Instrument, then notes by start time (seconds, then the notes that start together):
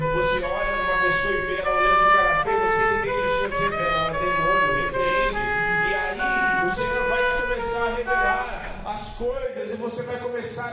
oboe
0.00 B4
0.42 C#5
1.63 D5
2.45 A4
3.06 B4
3.50 C#5
3.70 D#5
4.12 C#5
4.92 C5
5.32 G#4
6.18 F#4
6.76 B4
7.57 A#4
8.05 F#4